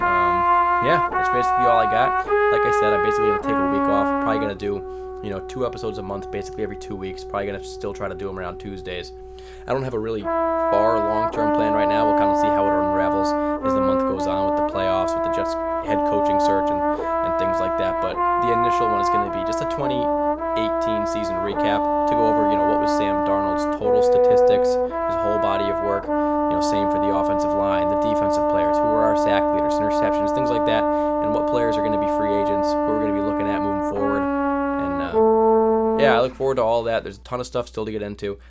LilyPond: \new Staff \with { instrumentName = "trombone" } { \time 4/4 \tempo 4 = 53 f'4 fis'4 gis'4 cis'4 | fis'1~ | fis'4 e'4 d'2 | c'8 d'8 e'4 d'4 e'4 |
f'4 e'8 d'8 e'4 d'4~ | d'4 b4 e'4 d'4~ | d'1~ | d'2 cis'4 a4 | }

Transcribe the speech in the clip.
Um, yeah, that's basically all I got. Like I said, I'm basically gonna take a week off. Probably gonna do you know two episodes a month, basically every two weeks. Probably gonna still try to do them around Tuesdays. I don't have a really far long term plan right now. We'll kind of see how it unravels as the month goes on with the playoffs, with the Jets head coaching search, and, and things like that. But the initial one is going to be just a 2018 season recap to go over, you know, what was Sam Darnold's total statistics, his whole body of work. You know, same for the offensive line, the defensive players, who were our sack leaders, interceptions, things like that, and what players are going to be free agents, who we're going to be looking at moving forward. And uh, yeah, I look forward to all that. There's a ton of stuff still to get into.